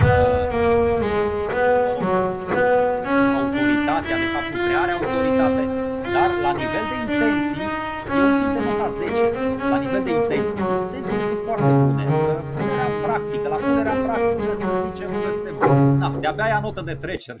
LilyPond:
\new Staff \with { instrumentName = "double bass" } { \time 4/4 \tempo 4 = 119 b4 ais4 gis4 b4 | fis4 b4 cis'4 d'4 | e'4 f'4 c'2 | f'4 dis'4 d'4 dis'4 |
cis'4 gis4 ais8 c'8 cis'8 c'8 | ais8 gis8 fis4 gis4 cis4 | dis4 gis2 cis'8 c'8 | ais8 gis8 fis4 gis4 cis4 | }